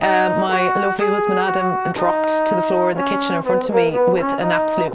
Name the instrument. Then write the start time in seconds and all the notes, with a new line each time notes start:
trombone
0.00 D#4
0.51 F#4
0.99 G#4
1.46 F#4
1.97 D#4
2.95 C#4
3.44 B3
3.71 A#3
3.91 B3
4.19 C#4
4.41 D#4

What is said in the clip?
uh, my lovely husband Adam dropped to the floor in the kitchen in front of me with an absolute